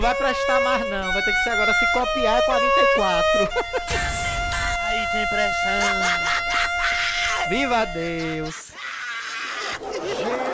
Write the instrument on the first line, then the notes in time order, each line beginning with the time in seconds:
violin
0.01 C#5
1.02 F#5
1.50 F5
2.03 D#5
2.51 C#5
2.98 D#5
3.50 F5